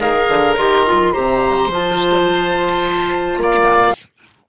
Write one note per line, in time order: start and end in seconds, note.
0.00 0.26 D#3
0.00 0.56 G#4
0.00 1.12 A#4
0.00 0.54 F5
0.28 0.57 D3
0.57 1.14 D#3
0.57 0.86 G4
0.57 1.12 C6
0.86 1.13 F4
1.12 1.68 C3
1.12 1.70 G4
1.12 3.39 C5
1.12 1.69 A#5
1.68 3.37 F3
1.68 3.94 F4
1.68 3.42 A5
3.37 3.94 A#3
3.37 3.94 D5
3.37 3.94 F5